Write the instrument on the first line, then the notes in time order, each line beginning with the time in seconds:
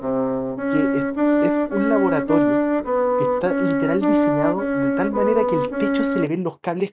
bassoon
0.00 C3
0.56 C#4
1.15 D4
1.69 C#4
2.26 D4
2.84 B3
3.44 C#4
4.00 D4
4.55 C#4
5.12 B3
5.70 C#4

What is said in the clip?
Que es, es un laboratorio que está literal diseñado de tal manera que el techo se le ven los cables